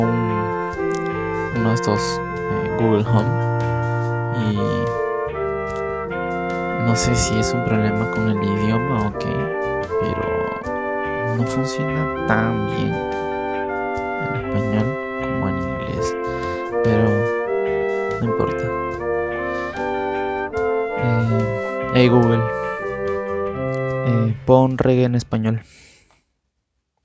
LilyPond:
<<
  \new Staff \with { instrumentName = "trumpet" } { \time 4/4 \tempo 4 = 79 c''1 | ais'2 d''4 e''4 | f''2. c''4 | d''4 c''4 d''4 e''4 |
g''2 f''4 e''4~ | e''4 c''4 d''4 e''4 | c''4 d''4 g''4 f''4 | e''4 d''2 e''4 | }
  \new Staff \with { instrumentName = "horn" } { \time 4/4 a'4 g'8 a'8 ais'4 a'4 | f'2 ais'2~ | ais'4 a'8 g'8 a'2 | g'4 a'4 g'2~ |
g'1~ | g'4 f'2 g'4 | f'2 g'4 a'8 b'8 | c''2 b'4 c''4 | }
  \new Staff \with { instrumentName = "trombone" } { \time 4/4 f'4 g'4 f'4. dis'8 | d'2 f'4 g'4 | c'2. f'4 | e'8 d'8 e'4 d'4 c'4~ |
c'4 d'2 c'4~ | c'2 ais2 | c'4 ais8 c'8 d'4 c'8 d'8 | e'8 c'8 a'4 g'2 | }
  \new Staff \with { instrumentName = "tuba" } { \time 4/4 f4 e4 f2 | ais,2 ais8 a8 g4 | f1 | ais4 a4 b4 c'4 |
e4 b2 c'4~ | c'4 a4 ais4 g4 | a4 ais4 b4 a4 | g4 fis4 g4 c4 | }
>>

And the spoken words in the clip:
un uno de estos eh, Google Home y no sé si es un problema con el idioma o qué, pero no funciona tan bien en español como en inglés. Pero no importa. Eh, hey Google, eh, pon reggae en español.